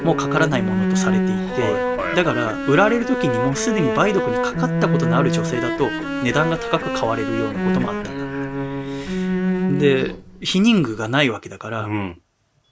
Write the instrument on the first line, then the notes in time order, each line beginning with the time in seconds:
cello
0.00 C#3
0.50 F#3
1.48 B3
2.01 E4
2.24 D#4
2.50 C#4
3.02 B3
3.53 A3
4.01 B3
4.54 E3
5.53 E4
5.82 D#4
6.02 C#4
6.30 B3
6.55 A#3
6.81 C4
7.04 C#4
7.55 F#3
7.82 G#3
8.05 C#3
9.06 F#3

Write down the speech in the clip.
もうかからないものとされていて、だから、売られる時にもうすでに梅毒にかかったことのある女性だと、値段が高く買われるようなこともあったんだって。で、避妊具がないわけだから、うん。